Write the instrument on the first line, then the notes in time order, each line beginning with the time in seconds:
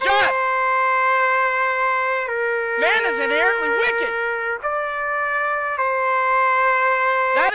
trumpet
0.00 C5
2.28 A#4
4.62 D5
5.77 C5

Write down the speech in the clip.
just. Man is inherently wicked. That